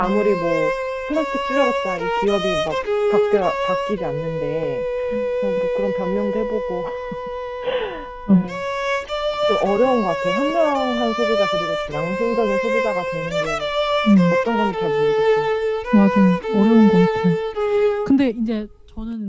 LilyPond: \new Staff \with { instrumentName = "violin" } { \time 4/4 \tempo 4 = 106 c''2 cis''4. ais'8 | dis''8. c''16 gis'4 cis''4 b'4~ | b'1~ | b'2. cis''4 |
d''4 cis''2 d''4~ | d''4 c''2~ c''8 d''16 e''16 | d''4 c''8 ais'8 a'2 | b'4 a'2 gis'4 | }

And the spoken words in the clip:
음. 아무리 뭐 플라스틱 줄여봤자 이 기업이 막 바뀌어, 바뀌지 않는데, 음. 뭐 그런 변명도 해보고. 어. 네. 좀 어려운 것 같아요. 현명한 소비자, 그리고 좀 양심적인 소비자가 되는 게 네. 어떤 건지 잘 모르겠어요. 맞아요. 어려운 것 같아요. 근데 이제 저는